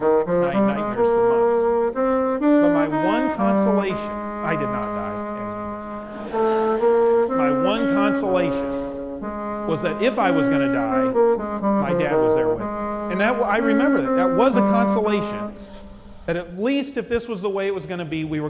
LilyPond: \new Staff \with { instrumentName = "bassoon" } { \time 4/4 \tempo 4 = 124 dis8 f8 g8 gis8 ais2 | c'4 d'4 dis'4 g4 | gis1~ | gis4 a4 ais4 c'4 |
cis'4 cis2 gis4~ | gis4 cis'4. c'8 ais8 gis8 | g8 f8 dis4 gis2 | cis'4 c'4 g4 gis4 | }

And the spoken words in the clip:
And I had nightmares for months. But my one consolation, I did not die, as you can see my one consolation was that if I was going to die, my dad was there with me. And that, I remember that. That was a consolation. That at least if this was the way it was going to be, we were